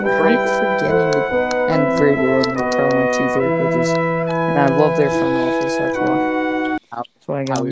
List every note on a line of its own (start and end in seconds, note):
0.00 0.85 G3
0.00 1.31 E4
0.00 0.86 B4
0.00 0.89 G5
0.87 1.29 A3
0.87 1.29 C5
0.87 1.71 F#5
1.29 1.72 B3
1.29 1.69 D#4
1.29 2.14 B4
1.69 2.56 C4
1.69 2.53 E4
1.69 2.55 E5
2.15 2.54 A4
2.54 3.41 B3
2.54 3.41 F#4
2.54 6.77 B4
2.54 3.39 D#5
3.39 5.10 E3
3.39 5.95 E4
3.39 4.24 E5
4.26 5.94 G#5
5.11 5.95 E4
5.94 6.78 D#4
5.94 6.78 F#4
5.94 6.78 F#5